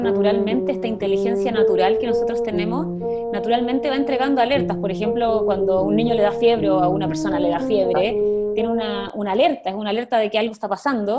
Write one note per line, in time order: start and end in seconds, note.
0.01 0.49 G3
0.49 0.99 F#3
1.01 1.51 G3
1.53 2.03 A3
2.04 2.51 A#3
2.51 3.00 F3
3.00 4.51 A#3
4.55 5.03 F3
5.03 5.27 A#3
5.27 5.52 G#3
5.56 5.77 G3
5.77 6.02 D#3
6.05 6.55 A#3
6.57 7.04 D#3
7.04 7.29 D#4
7.31 7.56 D4
7.58 7.82 C4
7.82 8.07 A#3
8.08 8.56 G#3
8.56 9.07 A#3